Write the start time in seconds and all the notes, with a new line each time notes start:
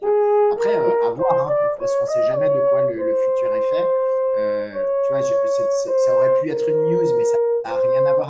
0.02 G#4
0.56 A#4
1.18 C5
1.47 D5
1.78 C#5
2.07 D#5
2.34 C#5
2.97 C5
4.72 C#5
5.86 C5
6.48 A#4
7.67 C5